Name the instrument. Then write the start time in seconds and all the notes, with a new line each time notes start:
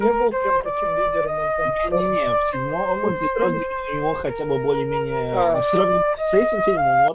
flute
0.00 A#4
0.31 C5
0.63 D5
1.26 D#5
1.90 D5
2.52 C5
4.27 A#4
5.52 D5
6.17 D#5
6.76 F5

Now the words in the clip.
не был прям таким лидером, он там просто... Не-не-не, в седьмом Ну, эпизоде у него хотя бы более-менее, А. в сравнении с этим фильмом, у него